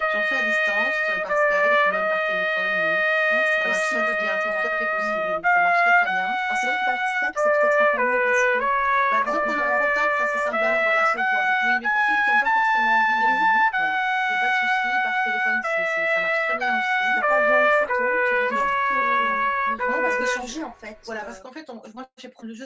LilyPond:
\new Staff \with { instrumentName = "trumpet" } { \time 4/4 \tempo 4 = 94 dis''2 d''4 dis''4~ | dis''1~ | dis''8 f''4 fis''2 d''8~ | d''8 b'4 cis''4 d''4.~ |
d''8 e''4 fis''4 gis''4 a''8~ | a''4. fis''2~ fis''8~ | fis''8 e''4. fis''4 d''4 | b'4 cis''2 b'4 | }